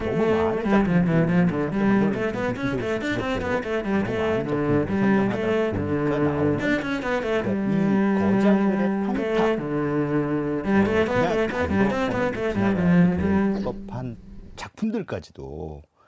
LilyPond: \new Staff \with { instrumentName = "cello" } { \time 4/4 \tempo 4 = 141 a4. g8 f8 e8 f8 d8 | g4 a8 b8 cis'8 a8 d'8 c'8 | b8 a8 g8 a4 d4 g8~ | g8 a4 d2 d'8 |
cis'8 b8 a8 g2~ g8~ | g4. a4 d4.~ | d4 g8 a8 b8 a8 b8 g8 | c'8 b8 a8 g8 f4 g4 | }